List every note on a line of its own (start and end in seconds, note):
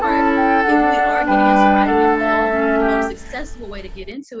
0.00 0.64 C#4
0.00 0.65 E4
0.00 1.24 A4
0.00 0.31 A5
0.36 0.62 G5
0.62 2.49 D4
0.62 1.28 D4
0.62 1.24 F#5
1.26 1.88 G3
1.26 1.86 B4
1.26 1.85 G5
1.85 3.12 A3
1.85 2.79 A4
1.85 2.16 F#5
2.18 3.10 E5
2.49 3.11 C#4
2.80 3.11 G4